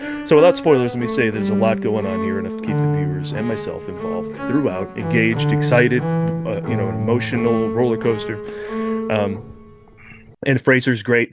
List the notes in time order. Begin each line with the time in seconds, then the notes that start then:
0.00 D4
0.32 C#4
0.65 B3
0.99 A3
1.35 G3
2.01 A3
2.68 D3
3.35 G#3
3.99 A3
4.37 C#4
4.68 F#3
5.01 E3
5.34 D3
5.99 E3
6.66 A2
7.36 A3
8.05 G#3
8.68 A3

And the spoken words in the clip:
So without spoilers, let me say there's a lot going on here, enough to keep the viewers and myself involved throughout, engaged, excited, uh, you know, an emotional roller coaster. Um, and Fraser's great.